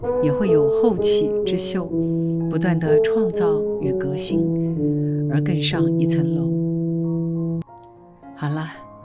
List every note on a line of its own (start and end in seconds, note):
0.03 0.46 B3
0.46 0.94 A3
0.97 1.43 G#3
1.43 1.89 F#3
1.89 2.84 E3
2.85 3.32 A3
3.32 3.80 G#3
3.81 4.29 F#3
4.30 4.75 E3
4.75 5.70 D3
5.73 7.62 E3